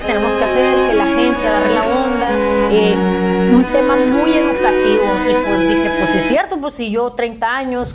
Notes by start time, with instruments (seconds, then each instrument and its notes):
0.00 cello C4, viola G#4, violin D#5 G#5
0.45 viola F#4
0.90 cello C#4, viola E4, violin C#5
1.34 cello B3, viola D#4
1.80 cello A#3, viola C#4, violin F#5
2.27 cello G#3, violin B4
2.72 cello F#3, violin A#4
3.60 cello B3, violin B4
3.66 viola D#4
4.10 cello C#4, viola E4
4.55 cello D#4, viola F#4
4.98 cello B3, viola D#4
5.42 cello E4, viola E4, violin G#5
5.92 viola D#4